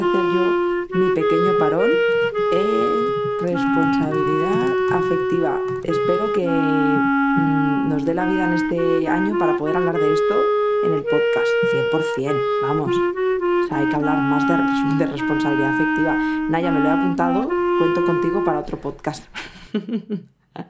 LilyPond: \new Staff \with { instrumentName = "clarinet" } { \time 4/4 \tempo 4 = 103 f'4. fis'8 gis'4 ais'4 | gis'2 cis'4 fis'4~ | fis'2 gis'4 cis'4~ | cis'2 dis'4 fis'8 dis'8 |
f'8 fis'8 gis'2 ais'4~ | ais'4 gis'4 f'8 fis'8 f'8 dis'8 | cis'2 dis'2~ | dis'8 cis'4 c'8 f'2 | }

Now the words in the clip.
hacer yo mi pequeño parón. Eh, responsabilidad afectiva. Espero que mm, nos dé la vida en este año para poder hablar de esto en el podcast. 100%, vamos. O sea, hay que hablar más de, responsabilidad afectiva. Naya, me lo he apuntado, cuento contigo para otro podcast.